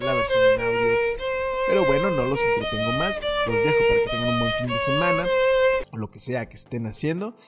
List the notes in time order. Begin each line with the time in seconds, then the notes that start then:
0.00 C#5
0.29 C5
0.57 A#4
1.18 C5
2.33 A#4
2.61 D#5
3.21 D5
3.48 A#4
4.06 D#5
4.68 C#5
5.23 C5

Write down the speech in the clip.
la versión en audio. Pero bueno, no los entretengo más, los dejo para que tengan un buen fin de semana o lo que sea que estén haciendo.